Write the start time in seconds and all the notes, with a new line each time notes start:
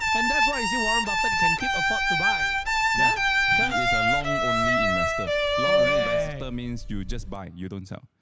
0.00 A5
0.52 A#5
1.05 A5
1.60 G5
2.65 A5
3.16 G5
3.70 F5
4.24 E5
5.27 D5